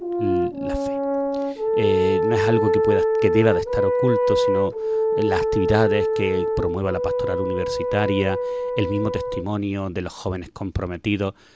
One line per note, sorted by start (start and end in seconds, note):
0.00 0.51 F4
0.51 1.56 C#4
1.56 3.66 A4
3.66 4.71 B4
4.72 6.82 A4
6.82 9.44 B4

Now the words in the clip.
la fe. Eh, no es algo que pueda que deba de estar oculto, sino las actividades que promueva la pastoral universitaria, el mismo testimonio de los jóvenes comprometidos,